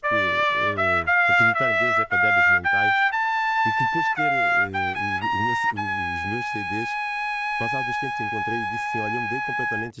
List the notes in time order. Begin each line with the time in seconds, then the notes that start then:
0.03 D5
0.77 E5
1.06 F5
1.54 E5
2.10 F5
2.63 G5
3.12 A5
4.15 F5
4.73 G5
4.94 G#5
5.21 A#5
5.76 G#5